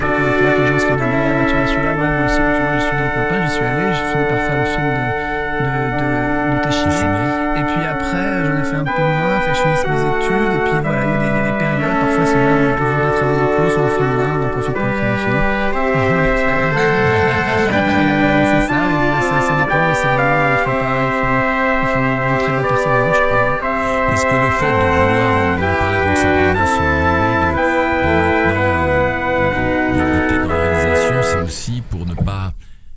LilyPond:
<<
  \new Staff \with { instrumentName = "trumpet" } { \time 4/4 \tempo 4 = 61 d''4 e''4 fis''2~ | fis''1~ | fis''4 g''4 fis''4 e''4~ | e''4 d''2. |
e''4 fis''4 g''4 a''4 | g''8 f''8 e''2 d''4 | e''4 fis''4 g''4 a''4 | g''4 fis''2 e''4 | }
  \new Staff \with { instrumentName = "trumpet" } { \time 4/4 a'1~ | a'1~ | a'4 b'4 fis'4 b'4 | a'2. b'4 |
c''2 b'4 d''4~ | d''4 c''2 d''4 | c''2 b'4 a'4 | b'2~ b'8 a'8 gis'4 | }
  \new Staff \with { instrumentName = "cello" } { \time 4/4 fis'4 e'4 d'2~ | d'1~ | d'1 | cis'4 fis'2 g'4~ |
g'4 a'4 d'4 f'4 | g'1~ | g'4 c'4 g'8 fis'8 e'4~ | e'2 dis'4 b4 | }
  \new Staff \with { instrumentName = "bassoon" } { \time 4/4 d'4 cis'4 d'4 d4~ | d2 d'2 | cis'4 b4 a4 g4 | a4 d2 g4 |
c'4 a4 g4 d'8 c'8 | b4 c'2 b4 | c'4 a4 e'8 d'8 c'4 | b8 a8 b4 b,4 e4 | }
>>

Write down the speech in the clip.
du cours de théâtre. Les gens se les donnaient. Ah bah tu vas celui-là, ouais moi aussi. Donc moi j'ai suivi les copains, j'y suis allé. J'ai fini par faire le film de de de, de Téchiné. Téchiné. Et puis après, j'en ai fait un peu moins, fait que je finisse mes études. Et puis voilà, il y, a des- il y a des périodes. Parfois, c'est vrai, on, on voudrait travailler plus, on le fait moins, on en profite pour écrire des films. On les fait. et euh, c'est ça, et bah, ça, ça dépend. Oui, c'est il faut pas, il faut, il faut montrer de la persévérance, je crois. Est-ce que le fait de vouloir, on en parlait avant que Sabrina soit arrivée, de, de maintenant euh, de débuter dans la réalisation, c'est aussi pour ne pas